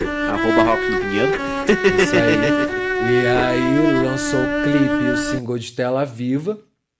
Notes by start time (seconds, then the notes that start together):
0.04 D4
0.34 E4
0.68 F#4
1.01 G4
1.36 C#4
1.67 F#4
2.02 D4
2.68 F#4
3.40 E4
4.04 D4